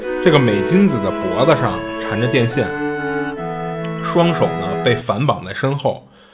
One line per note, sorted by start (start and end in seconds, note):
0.00 0.44 B3
0.00 0.83 D#4
0.00 0.83 F#4
0.00 0.83 B4
0.44 0.85 A3
0.83 1.66 G#3
0.83 2.49 E4
0.83 1.67 B4
0.83 1.68 E5
1.66 2.49 A3
1.66 4.18 A4
1.66 2.50 C#5
2.50 3.36 D3
2.50 2.94 D4
2.50 3.33 F#5
2.94 3.35 C#4
3.35 5.02 E3
3.35 3.77 B3
3.35 5.02 E5
3.78 4.19 A3
4.18 5.02 B3
4.18 5.01 G#4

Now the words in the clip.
这个美金子的脖子上缠着电线，双手呢被反绑在身后，